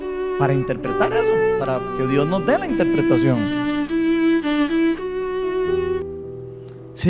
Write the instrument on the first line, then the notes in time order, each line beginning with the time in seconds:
viola
0.00 F#4
0.84 G4
1.11 A4
1.61 G4
2.69 E4
3.34 D4
3.89 E4
4.42 D4
4.69 E4
4.97 F#4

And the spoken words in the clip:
para interpretar eso, para que Dios nos dé la interpretación. Si